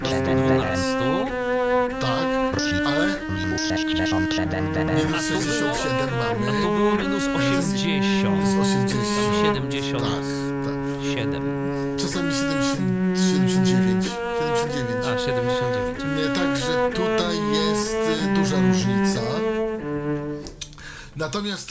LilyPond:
\new Staff \with { instrumentName = "cello" } { \time 4/4 \tempo 4 = 94 c4 c'4 b4 c'4 | d'4 dis'2 dis4 | dis'8 d'8 c'8 ais8 gis4 cis'4 | g2 gis4 cis4~ |
cis2. cis'4 | fis2 ais4 b4~ | b4 cis'4 b8 a8 gis4 | a8 g8 fis8 g8 a4 d4 | }